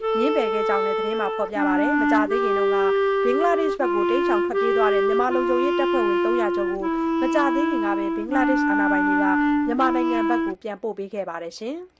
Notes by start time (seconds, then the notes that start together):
0.00 A4
1.55 D4
2.27 G4
3.79 F4
4.51 G4
5.27 F4
6.79 E4
8.28 D4
9.77 E4